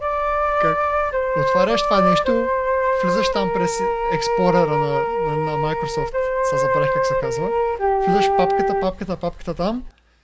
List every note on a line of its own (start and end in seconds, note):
0.00 1.11 D5
1.12 1.67 C5
1.68 2.23 D5
2.24 3.33 C5
3.33 6.11 A#4
6.12 7.21 C5
7.21 7.77 A#4
7.78 8.89 G4